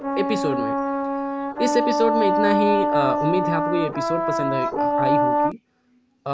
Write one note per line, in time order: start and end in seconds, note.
0.00 1.55 C#4
1.55 3.92 D4
3.93 4.72 E4
4.75 5.52 D4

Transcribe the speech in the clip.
एपिसोड में। इस एपिसोड में इतना ही। उम्मीद है आपको ये एपिसोड पसंद आई होगी।